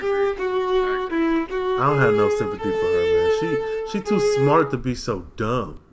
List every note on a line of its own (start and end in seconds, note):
0.00 0.37 G4
0.38 1.10 F#4
1.10 1.47 E4
1.50 1.85 F#4
1.85 2.57 G#4
2.57 4.03 A4
4.03 4.76 G#4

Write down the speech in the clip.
agree. I agree. I don't have no sympathy for her, man. She she too smart to be so dumb.